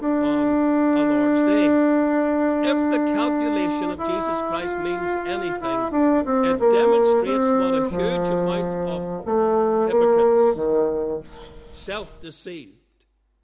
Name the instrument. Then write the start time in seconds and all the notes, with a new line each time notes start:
bassoon
0.00 D4
3.98 E4
4.60 F4
5.60 E4
5.91 D4
6.25 C4
6.59 A#3
7.24 C4
7.90 F3
9.25 A3
9.90 A#3
10.54 D#3